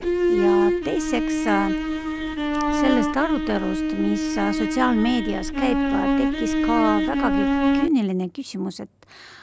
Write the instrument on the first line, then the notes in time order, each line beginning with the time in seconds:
viola
0.03 F4
0.81 D#4
2.36 D4
3.19 D#4
5.53 C#4
6.32 D#4
7.12 C#4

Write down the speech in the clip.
ja teiseks äh, sellest arutelust, mis äh, sotsiaalmeedias käib, äh, tekkis ka vägagi küüniline küsimus, et